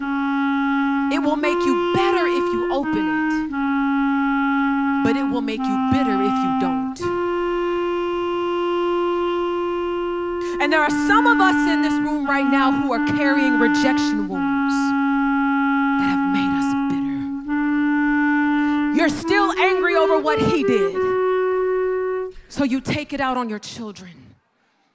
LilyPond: \new Staff \with { instrumentName = "clarinet" } { \time 4/4 \tempo 4 = 86 cis'2 f'2 | dis'4 cis'2. | c'2 f'2~ | f'2.~ f'8 d'8~ |
d'4. cis'4 d'4.~ | d'8 cis'2.~ cis'8~ | cis'4 d'2~ d'8 e'8 | fis'8 g'8 a'8 g'8 fis'2 | }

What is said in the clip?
It will make you better if you open it but it will make you bitter if you don't. And there are some of us in this room right now who are carrying rejection wounds that have made us bitter. You're still angry over what he did, so you take it out on your children.